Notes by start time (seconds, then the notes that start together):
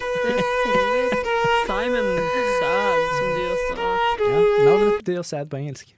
0.00 B4
1.23 A#4
1.67 B4
3.76 A#4
4.17 G#4